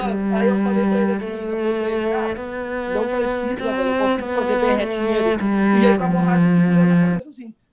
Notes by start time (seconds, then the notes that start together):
0.00 G3
1.20 A3
2.36 B3
3.59 C4
4.19 B3
4.79 A3
5.39 G3
5.99 F3